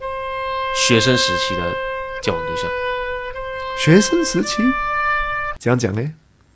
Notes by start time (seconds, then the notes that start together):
0.00 C5
2.24 B4
3.34 C5
4.42 D5